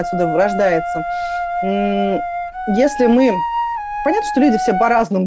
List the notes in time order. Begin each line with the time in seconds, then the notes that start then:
0.00 F5
2.52 F#5
2.82 G#5
3.17 A#5
3.77 G#5
4.38 F#5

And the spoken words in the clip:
отсюда рождается. Если мы Понятно, что люди все по-разному